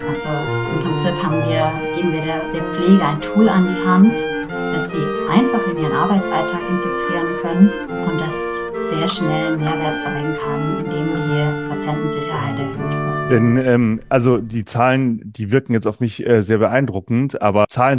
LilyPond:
<<
  \new Staff \with { instrumentName = "oboe" } { \time 4/4 \tempo 4 = 141 f''2 ais''4 gis''8 g''8~ | g''2 dis''4. f''8~ | f''4. g''4 f''4 dis''8~ | dis''8 d''4 dis''4 f''4 d''8~ |
d''4. c''4 f''4 d''8~ | d''8 e''4 f''4 g''4. | f''8 e''4 f''2 e''8~ | e''2 d''2 | }
  \new Staff \with { instrumentName = "horn" } { \time 4/4 ais'2~ ais'8 c''8 d''4 | ais'2.~ ais'8 c''8~ | c''8 ais'2 a'4 ais'8~ | ais'2~ ais'8 c''4 ais'8~ |
ais'2~ ais'8 a'4 ais'8~ | ais'4. c''4 ais'4 a'8~ | a'1~ | a'4. g'8 fis'2 | }
  \new Staff \with { instrumentName = "clarinet" } { \time 4/4 d'8 dis'8 f'2. | dis'1~ | dis'8 d'4 dis'8 d'8 c'4 g'8~ | g'8 f'4 g'4 f'4.~ |
f'2 dis'16 d'16 c'8 f'4~ | f'8 g'4 f'8 dis'8 d'4.~ | d'8 cis'4 d'2~ d'8~ | d'4 cis'4 a2 | }
  \new Staff \with { instrumentName = "double bass" } { \time 4/4 ais4 ais,8 c8 d4 ais,4 | dis2 f8 g4 gis8 | f8 ais4 dis4 f4 g8 | a8 ais4 dis4 a4 ais8 |
c'8 d'8 dis'8 f'4 f4 ais8~ | ais8 a8 g8 a4 ais8 c'16 ais16 d'8~ | d'8 a8 g8 f8 e8 d4 g8 | a4 a,4 d2 | }
>>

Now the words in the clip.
Also im Prinzip haben wir, geben wir der, der Pflege ein Tool an die Hand, das sie einfach in ihren Arbeitsalltag integrieren können und das sehr schnell einen Mehrwert zeigen kann, indem die Patientensicherheit erhöht wird. Denn ähm, also die Zahlen, die wirken jetzt auf mich äh, sehr beeindruckend, aber Zahlen